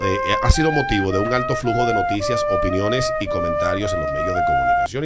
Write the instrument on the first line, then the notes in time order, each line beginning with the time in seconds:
flute
0.00 C5
0.53 G5
1.08 D#5
1.63 F5
2.19 D5
2.69 D#5
3.25 D5
3.80 D#5
4.34 F5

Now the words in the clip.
eh, eh, ha sido motivo de un alto flujo de noticias, opiniones y comentarios en los medios de comunicación